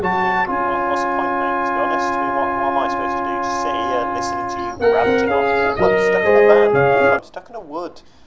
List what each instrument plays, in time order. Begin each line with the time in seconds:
0.00 tuba F#3, trombone F#4, horn C#5, trumpet A5
0.46 tuba C#4, trombone F4, trumpet G#5
4.80 tuba A#3, trombone A#4, trumpet F#5
5.05 tuba C4
5.26 tuba C#4, trombone G#4, trumpet F5
5.75 tuba F#3, trombone A#4, trumpet D#5
6.23 tuba G#3, trombone G#4, horn C5
6.72 tuba C#3, horn C#5, trumpet F5
7.00 tuba C#4